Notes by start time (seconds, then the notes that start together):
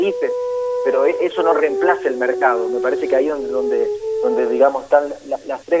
0.00 B4
1.32 A4
1.65 G4
1.97 F#4
3.34 G#4
3.99 A4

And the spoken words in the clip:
IFE, pero e, eso no reemplaza el mercado. Me parece que ahí donde, donde, donde digamos, están las tres